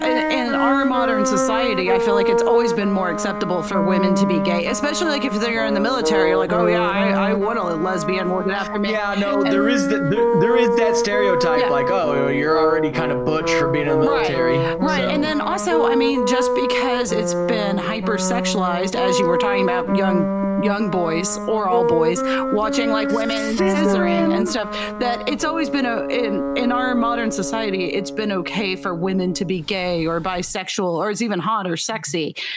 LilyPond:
\new Staff \with { instrumentName = "bassoon" } { \time 4/4 \tempo 4 = 65 dis'8 cis'8 c'4 ais4 gis4 | g4 gis4 cis8 dis8 f8 g8 | gis2 cis'4 ais4 | b4 b,8 dis8 b,8 e8 dis8 e8 |
fis8 gis8 ais8 b4 f4 fis8~ | fis8 b4 g4 gis4 ais8 | c'8 cis'4 g4 gis4 cis8~ | cis1 | }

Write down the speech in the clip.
been in in our modern society. I feel like it's always been more acceptable for women to be gay, especially like if they're in the military. You're like, oh yeah, I, I want a lesbian working after me. Yeah, no, And- there is that. There, there is that stereotype, Yeah. like, oh, you're already kind of butch for being in the military, Right. Right. So- And then also, I mean, just because it's been hypersexualized, as you were talking about young young boys or all boys watching like women scissoring and stuff, that it's always been a in in our modern society, it's been okay for women to be gay or bisexual or it's even hot or sexy.